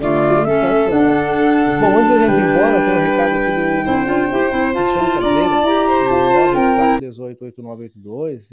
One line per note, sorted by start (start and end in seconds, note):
0.00 0.44 D3
0.00 0.46 A3
0.00 0.47 F4
0.00 0.44 D5
0.44 0.90 A3
0.44 0.89 C#4
0.44 2.26 A4
0.44 0.89 E5
0.89 3.82 D4
0.89 1.80 D4
0.89 1.81 F#5
1.80 2.25 F#3
1.80 2.26 A5
2.26 3.85 G3
2.26 3.84 B4
2.26 4.74 G5
3.84 4.07 C4
3.84 4.05 E4
3.84 5.20 C5
4.05 4.30 D4
4.05 4.27 F4
4.31 4.52 E4
4.31 4.50 G4
4.50 4.74 C4
4.50 4.73 E4
4.73 5.63 F4
4.73 4.97 F4
4.73 5.19 A5
4.98 5.20 E4
5.20 5.61 D4
5.20 5.87 D5
5.20 5.42 A#5
5.42 5.65 A5
5.61 6.06 E4
5.61 6.31 G4
5.61 6.07 A#5
5.87 6.55 C5
6.07 6.54 F4
6.07 6.52 A5
6.31 6.76 F4
6.53 6.99 C4
6.53 7.00 A#4
6.53 6.98 G5
6.76 6.99 E4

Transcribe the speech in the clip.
Sensacional. Hum. Bom, antes da gente ir embora, tem um recado aqui do Cristiano Cabreira, no 984188982.